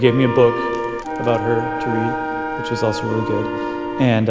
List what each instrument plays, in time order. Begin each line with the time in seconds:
0.00 bassoon A#3, clarinet F4, oboe D5, flute A#5
1.03 bassoon D#4, clarinet D#4, oboe A#4, flute G5
2.55 flute G#5
3.05 bassoon D4, clarinet F4, flute A#5